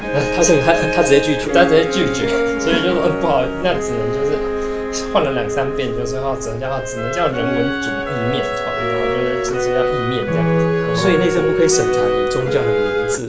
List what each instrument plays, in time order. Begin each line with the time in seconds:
0.00 double bass G#3, viola D#4, clarinet C5, oboe G#5
1.46 double bass C#4, viola C#4, clarinet G#4, oboe F5
1.84 double bass C4
2.18 double bass A#3, clarinet A#4
2.55 double bass G#3
2.90 double bass F#3, oboe D#5
3.67 double bass G#3, viola C4, clarinet G#4
6.59 viola G#4, clarinet C5
6.96 oboe E5
7.32 double bass C#4, clarinet C#5, oboe F#5
8.04 double bass B3, oboe E5
8.78 double bass A#3, viola F#4
9.52 double bass B3, clarinet B4, oboe D#5
10.26 double bass E3, viola G#4, oboe C#5
10.98 double bass F#3, viola F#4, clarinet A#4
11.69 double bass B3, clarinet B4, oboe D#5
12.44 double bass G#3, viola G#4, oboe F5